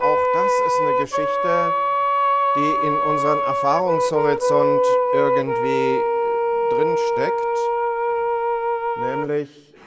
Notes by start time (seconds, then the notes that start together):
0.00 B4
1.11 C#5
3.84 B4
4.11 A#4
4.38 B4
5.45 A#4